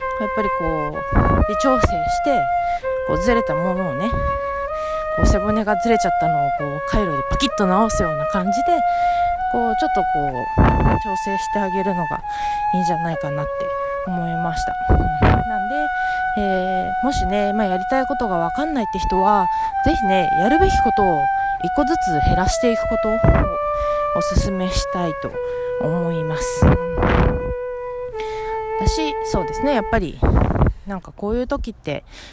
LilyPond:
\new Staff \with { instrumentName = "flute" } { \time 4/4 \tempo 4 = 64 c''4 cis''8 dis''8 f''4 c''4 | cis''4 dis''4 f''4 cis''4 | dis''4 f''4 fis''4 a''4~ | a''4 gis''4 cis''4 fis''4~ |
fis''1 | a''4 g''2 fis''4 | e''4 d''4 cis''4 b'4~ | b'2 a'2 | }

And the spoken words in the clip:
やっぱりこう、微調整して、こうずれたものをね、こう背骨がずれちゃったのをこう回路でパキッと直すような感じで、こうちょっとこう調整してあげるのがいいんじゃないかなって思いました。うん、なんで、えー、もしね、まあ、やりたいことがわかんないって人は、ぜひね、やるべきことを一個ずつ減らしていくことをお勧めしたいと思います。うん、だし、そうですね、やっぱり、なんかこういう時って、